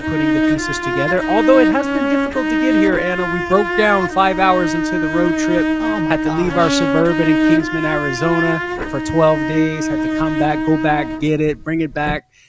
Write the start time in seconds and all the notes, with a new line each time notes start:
0.00 D#4
0.57 F4
1.18 D#4
1.73 C#4
2.33 D#4
2.95 F4
4.09 D#4
6.49 C#4
7.05 D#4
7.60 F4
8.83 D#4